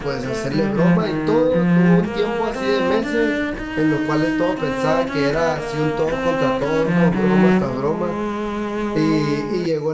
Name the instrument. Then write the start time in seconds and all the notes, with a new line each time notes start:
cello
0.00 A#3
0.25 A3
0.52 G3
0.76 F3
1.00 D#3
1.53 F3
2.04 A#3
2.54 C4
3.03 D4
3.57 D#4
4.57 C4
5.08 C#4
5.34 B3
5.56 A#3
6.10 C4
6.64 C#4
6.86 F3
7.14 F#3
7.61 G#3